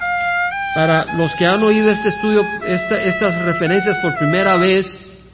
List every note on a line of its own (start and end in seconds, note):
0.00 0.51 F5
0.51 1.02 G5
1.06 2.60 G#5
2.60 3.64 E5
3.65 4.15 F#5
4.15 4.67 E5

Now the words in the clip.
para los que han oído este estudio, estas referencias por primera vez,